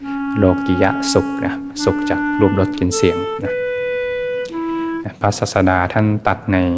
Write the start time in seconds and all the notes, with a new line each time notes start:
0.00 C#4
1.75 D4
2.89 A4
3.41 B4
4.49 E4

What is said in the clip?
โลกิยะสุขนะสุขจากรูปรสกลิ่นเสียงนะพระศาสดาท่านตัดใน